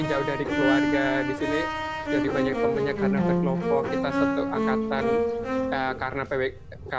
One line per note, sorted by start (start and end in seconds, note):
0.00 0.45 D#4
0.49 1.39 D4
1.40 2.06 D#4
2.06 2.28 D4
2.30 2.53 C4
2.53 2.74 A#3
2.74 2.96 G#3
2.96 3.18 G3
3.18 3.61 F3
3.61 3.83 A#3
3.86 4.09 C4
4.09 4.53 C#4
4.53 4.98 A3
5.00 5.43 A#3
5.43 5.89 C4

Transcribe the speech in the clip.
jauh dari keluarga, di sini jadi banyak temennya karena berkelompok kita satu angkatan uh, karena PWK